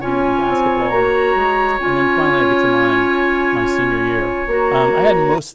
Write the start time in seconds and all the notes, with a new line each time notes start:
0.00 C#4 F4 C#5 G#5
0.49 C4
0.88 A#3 F#4 A#5
1.35 G#3
1.79 C#4 F4 G#5
4.46 A#3 F#4 A#5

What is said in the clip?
me in basketball. And then finally, I get to my, my senior year. Um, I had most